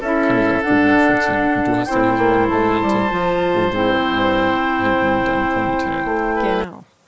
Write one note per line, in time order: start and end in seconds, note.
0.00 0.63 C#4
0.00 0.64 E4
0.00 1.86 A4
0.00 0.61 E5
0.61 1.87 D4
0.61 1.88 D4
0.61 1.84 F#5
1.84 2.17 C4
1.84 3.09 E4
1.84 6.35 C5
1.84 2.46 G5
2.17 2.48 A#3
2.48 2.79 A3
2.48 3.74 A5
2.82 3.11 G3
3.09 3.72 F3
3.09 3.71 F4
3.72 6.04 C4
3.72 6.64 E4
3.72 6.64 G5
6.04 6.64 A3
6.35 6.64 B4